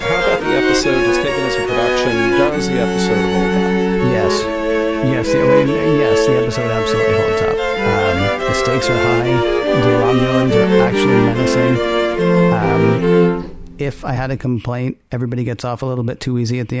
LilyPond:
<<
  \new Staff \with { instrumentName = "violin" } { \time 4/4 \tempo 4 = 143 f''4 fis''4 gis''4 ais''4 | gis''2 fis''2~ | fis''4. cis''2~ cis''8~ | cis''8 b'4 cis''2 e''8~ |
e''2 f''2 | e''4 f''4 d''2 | dis''4 d''8 c''8 ais'4 c''4 | d''4 c''4 ais'4 a'4 | }
  \new Staff \with { instrumentName = "violin" } { \time 4/4 cis''8 c''8 ais'8 c''8 cis''2 | dis''4 cis''8 b'8 a'2~ | a'1~ | a'8 b'4 a'2 cis''8~ |
cis''2 c''8 b'8 c''8 d''8 | c''2 ais'8 gis'8 g'4~ | g'4 a'4 g'4 f'4~ | f'2 g'4 f'4 | }
  \new Staff \with { instrumentName = "viola" } { \time 4/4 ais'8 gis'8 fis'4 f'4 fis'4~ | fis'4 f'4 cis'2~ | cis'4. fis'4 e'4.~ | e'2.~ e'8 a'8~ |
a'2.~ a'8 g'8~ | g'4 f'2 d'4 | c'4 a4 d'4 c'4 | ais4 a4 c'2 | }
  \new Staff \with { instrumentName = "cello" } { \time 4/4 ais4 dis'4 cis'8 b8 ais4 | b4 cis'4 fis2~ | fis2 gis8 a4.~ | a8 gis4 a2~ a8~ |
a2~ a8 g8 a8 b8 | c'8 ais8 a4 ais4 b4 | c'4 fis4 g4 a4 | ais4 f4 e4 f4 | }
>>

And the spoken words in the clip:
How about the episode just taken as a production? Does the episode hold up? Yes. Yes. I mean, yes, the episode absolutely holds up. Um, the stakes are high. The Romulans are actually menacing. Um, if I had a complaint, everybody gets off a little bit too easy at the